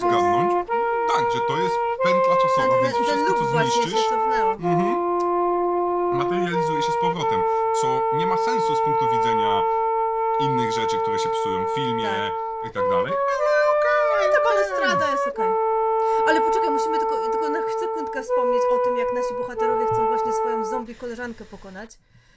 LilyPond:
\new Staff \with { instrumentName = "saxophone" } { \time 4/4 \tempo 4 = 92 f'4 ais'2 c''4~ | c''8 ais'4. a'4 f'4~ | f'2 ais'4 a'4~ | a'1~ |
a'2.~ a'8 b'8 | cis''8 d''2 cis''4 a'8~ | a'1 | b'2 a'2 | }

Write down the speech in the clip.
zgadnąć, tak, że to jest pętla czasowa, Ten, więc ten, ten wszystko, lub co właśnie się zniszczysz, cofnęło. Mhm. Materializuje się z powrotem, co nie ma sensu z punktu widzenia innych rzeczy, które się psują w filmie i tak dalej, ale okej. Ta okej. balustrada jest okej. Ale poczekaj, musimy tylko, tylko na sekundkę wspomnieć o tym, jak nasi bohaterowie chcą właśnie swoją zombie koleżankę pokonać.